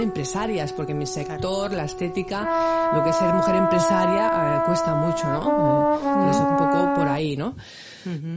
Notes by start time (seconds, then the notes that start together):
0.00 F#4
2.40 E4
5.41 D4
5.99 C#4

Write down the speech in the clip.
empresarias, porque mi sector, la estética, lo que es ser mujer empresaria eh, cuesta mucho, ¿no? Eh, entonces un poco por ahí, ¿no?